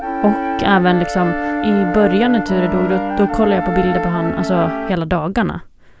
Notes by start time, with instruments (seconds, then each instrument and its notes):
0.00 bassoon C#4, clarinet E4, oboe A4, flute G5
0.82 clarinet D4, bassoon D4, flute F5
1.65 bassoon D3
2.46 bassoon G3, oboe A#4, flute E5
2.88 flute F5
3.08 flute G5
3.26 bassoon A3, oboe A4, flute F5
4.11 clarinet C#4, flute E5
4.52 oboe G4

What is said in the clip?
Och även liksom i början när Ture dog, då, då kollade jag på bilder på han, alltså hela dagarna.